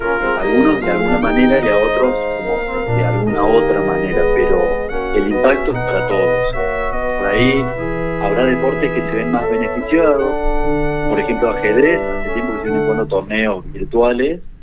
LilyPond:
<<
  \new Staff \with { instrumentName = "trumpet" } { \time 4/4 \tempo 4 = 147 ais'4 dis''4 f''4 g''4 | dis''4 f''2. | dis''1 | fis''4 dis''8 e''8 fis''4 dis''4 |
e''4 dis''4. e''4.~ | e''1~ | e''4 fis''2.~ | fis''4 e''2 fis''4 | }
  \new Staff \with { instrumentName = "horn" } { \time 4/4 f'4 ais'4 gis'4 g'4 | c''2 ais'4. gis'8 | g'2 gis'2 | fis'2 b'2 |
cis''4 b'2.~ | b'2. cis''4 | a'1 | b'2 a'2 | }
  \new Staff \with { instrumentName = "trombone" } { \time 4/4 cis'8 c'8 ais4 c'8 d'8 dis'4~ | dis'2~ dis'8 c'8 d'4 | ais2 b2 | cis'4 b8 cis'8 dis'4 b4 |
fis'2. gis'4~ | gis'2. a'4 | e'4 d'2.~ | d'2 cis'4 a4 | }
  \new Staff \with { instrumentName = "tuba" } { \time 4/4 ais8 gis8 g4 f4 dis4 | gis2 ais4 ais,4 | dis2 gis2 | ais4 b4 b,2 |
ais4 b4 b,4 e4~ | e2. a8 b8 | cis'8 a8 d'4 d4 d'8 cis'8 | b8 a8 g4 a4 d4 | }
>>